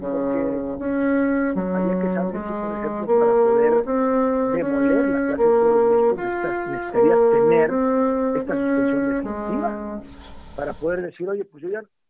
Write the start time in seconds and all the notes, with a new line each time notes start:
0.00 C#3
0.78 C#4
1.55 F#3
2.31 G#3
3.06 A#3
3.85 C4
4.60 C#4
5.37 A#3
6.16 F4
6.93 A#3
7.67 C4
8.46 C#4
9.23 G#3